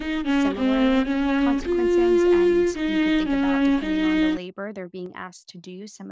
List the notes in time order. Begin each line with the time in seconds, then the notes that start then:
0.00 D#4
0.25 C#4
0.57 C4
1.05 C#4
1.65 F4
2.75 D#4
3.26 C#4
3.82 D#4